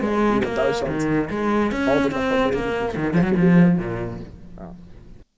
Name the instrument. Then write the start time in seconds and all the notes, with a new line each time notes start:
cello
0.00 G#3
0.44 A#3
0.87 D#3
1.30 G#3
1.71 C#4
2.11 C4
2.53 A#3
2.96 D#3
3.13 F3
3.22 F#3
3.36 F3
3.78 A#2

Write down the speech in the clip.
wel. Hier in Duitsland valt het nog wel mee, doe ik niet zoveel gekke dingen, maar ja.